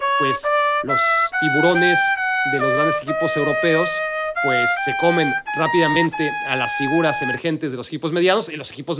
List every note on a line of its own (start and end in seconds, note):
0.00 0.42 C#5
0.43 0.87 D5
0.88 1.31 E5
1.31 1.74 F#5
1.74 2.16 G5
2.16 2.59 F#5
2.59 3.02 D5
3.07 4.35 D#5
4.35 4.76 F5
4.76 5.41 G5
5.45 5.64 G#5
5.64 6.08 A#5
6.11 7.38 G#5